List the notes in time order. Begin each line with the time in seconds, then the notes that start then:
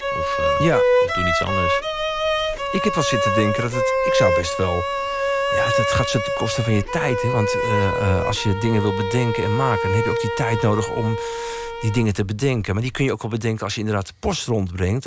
0.00 C#5
0.71 B4
1.08 E5
1.46 C#5
1.81 D#5
2.57 C#5
3.72 C5
4.43 C#5
6.87 B4
8.35 A#4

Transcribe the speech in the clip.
Of, eh, Ja, of doen iets anders. ik heb wel zitten denken dat het. Ik zou best wel. Ja, het, gaat zo ten koste van je tijd. Hè? Want eh, als je dingen wil bedenken en maken, dan heb je ook die tijd nodig om die dingen te bedenken. Maar die kun je ook wel bedenken als je inderdaad de post rondbrengt.